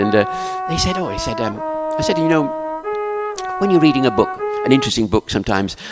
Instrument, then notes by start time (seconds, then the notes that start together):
trombone
0.00 F#4
1.03 E4
1.55 D#4
2.83 G#4
3.36 F#4
4.38 G#4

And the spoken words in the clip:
And uh, they said, Oh, I said, um, I said, You know, when you're reading a book, an interesting book sometimes.